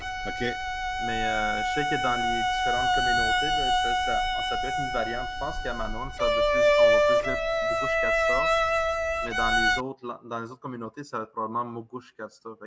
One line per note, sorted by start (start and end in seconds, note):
0.00 6.19 F#5
6.19 7.22 D5
7.24 9.30 E5
9.30 9.80 F#5